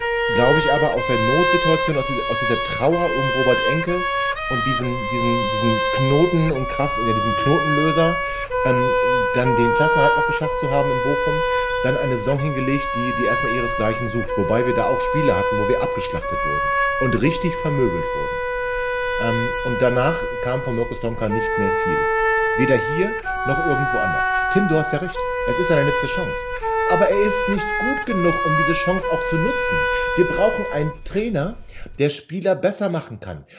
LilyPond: \new Staff \with { instrumentName = "oboe" } { \time 4/4 \tempo 4 = 62 ais'4 c''4 cis''4 c''4 | cis''8 dis''8 c''4.~ c''16 cis''4~ cis''16~ | cis''8. b'4 ais'4 b'4~ b'16~ | b'8. cis''2 b'4~ b'16~ |
b'8. cis''4 b'2~ b'16~ | b'2 a'2 | fis'2 b'4. a'8 | b'8 gis'8 cis''4 b'2 | }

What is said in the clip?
glaube ich, aber aus der Notsituation, aus dieser, aus dieser Trauer um Robert Enke und diesem, diesem, diesem Knoten und Kraft, ja, diesem Knotenlöser, ähm, dann den Klassenerhalt noch geschafft zu haben in Bochum, dann eine Saison hingelegt, die, die erstmal ihresgleichen sucht, wobei wir da auch Spiele hatten, wo wir abgeschlachtet wurden und richtig vermöbelt wurden. Ähm, und danach kam von Mirko Slomka nicht mehr viel. Weder hier noch irgendwo anders. Tim, du hast ja recht. Es ist seine letzte Chance. Aber er ist nicht gut genug, um diese Chance auch zu nutzen. Wir brauchen einen Trainer, der Spieler besser machen kann.